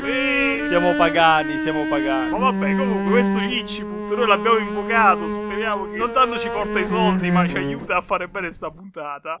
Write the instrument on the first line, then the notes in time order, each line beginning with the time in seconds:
cello
0.00 C#4
0.57 D4
1.18 D#4
2.36 G3
3.50 G#3
6.02 A#3
6.62 G#3
6.89 F#3
7.20 F3
7.49 C#3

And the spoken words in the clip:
Eeeh. Siamo pagani, siamo pagani. Ma vabbè, comunque, questo Cicciput noi l'abbiamo invocato. Speriamo che non tanto ci porta i soldi, ma ci aiuta a fare bene sta puntata.